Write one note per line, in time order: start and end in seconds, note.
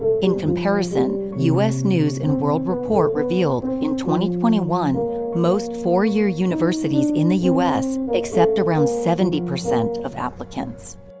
0.00 0.21 A3
0.21 0.44 G3
0.46 0.91 F3
0.91 1.35 G3
1.35 2.24 C3
2.24 2.69 C4
2.69 2.91 B3
2.92 3.14 A3
3.14 3.58 B3
3.62 4.04 C4
4.04 4.94 F3
4.94 6.50 A#3
6.50 6.93 D#4
6.93 7.38 D4
7.42 8.07 C4
8.07 8.29 A#3
8.32 8.74 A3
8.74 9.18 A#3
9.18 9.62 F3
9.64 10.09 A#3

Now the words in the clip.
In comparison, US News and World Report revealed in 2021, most four year universities in the US accept around 70% of applicants.